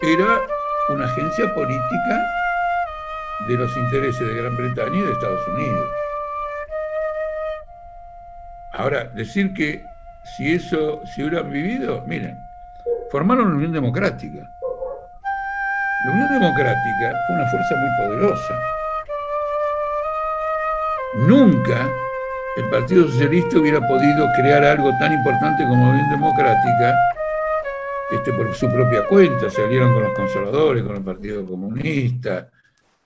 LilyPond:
\new Staff \with { instrumentName = "flute" } { \time 4/4 \tempo 4 = 63 c''8 d''8 dis''4 f''4 dis''4~ | dis''4 d''2 dis''4 | f''1~ | f''1 |
g''2 f''4 dis''4 | d''4 dis''4 c''2 | ais'4 f''4 g''4 gis''8 g''8 | f''8 dis''8 cis''4 dis''8 cis''8 c''4 | }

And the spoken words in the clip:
era una agencia política de los intereses de Gran Bretaña y de Estados Unidos. Ahora, decir que si eso, si hubieran vivido, miren, formaron la Unión Democrática. La Unión Democrática fue una fuerza muy poderosa. Nunca el Partido Socialista hubiera podido crear algo tan importante como la Unión Democrática este, por su propia cuenta. Se salieron con los conservadores, con el Partido Comunista,